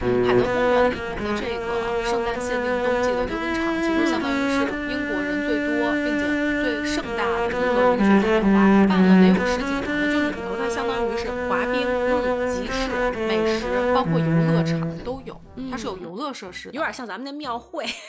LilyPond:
\new Staff \with { instrumentName = "cello" } { \time 4/4 \tempo 4 = 128 b,4 b4 ais8 gis8 ais4~ | ais4 b2 e'4~ | e'4 cis'4 d'2~ | d'2. ais4 |
b4 g8 a8 g4 fis4 | b8 cis'8 d'4 ais2 | b2. c'8 b8 | a4 b4 e2 | }